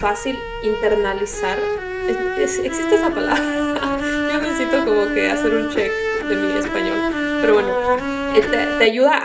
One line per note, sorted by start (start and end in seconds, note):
0.00 1.32 A#4
1.33 1.77 G#4
1.77 2.66 F#4
2.67 3.12 E4
3.12 3.78 D4
3.78 3.99 C#4
3.99 4.43 D4
4.44 4.87 E4
4.87 5.76 D4
5.79 6.21 A4
6.21 6.65 D4
6.67 7.12 E4
7.12 7.54 D4
7.54 7.98 B3
7.98 8.43 C#4
8.45 8.86 D4